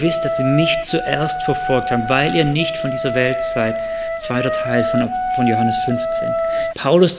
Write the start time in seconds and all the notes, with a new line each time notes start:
0.00 E5
0.86 F#5
2.55 E5
4.21 D#5
4.62 E5
5.05 F#5
5.88 E5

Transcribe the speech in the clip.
wisst, dass sie mich zuerst verfolgt haben, weil ihr nicht von dieser Welt seid. Zweiter Teil von, von Johannes 15. Paulus